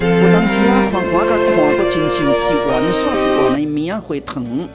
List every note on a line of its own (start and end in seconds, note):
0.00 0.43 F3
0.00 0.89 C4
0.00 0.43 A4
0.00 0.90 F5
0.45 0.89 G3
0.45 0.92 A#4
0.89 1.78 A3
0.89 2.68 F4
0.89 1.80 C5
0.89 2.23 C5
1.79 2.68 A#3
1.79 2.68 D5
2.23 3.12 A#4
2.68 3.56 C4
2.68 3.56 D#4
2.68 3.56 D#5
3.12 3.56 G4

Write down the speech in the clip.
有当时啊，看看甲看，搁亲像一弯刷一弯的明火糖。